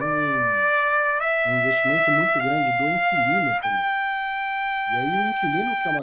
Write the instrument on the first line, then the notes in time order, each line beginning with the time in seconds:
trumpet
0.00 D5
1.19 E5
2.39 F5
3.62 G5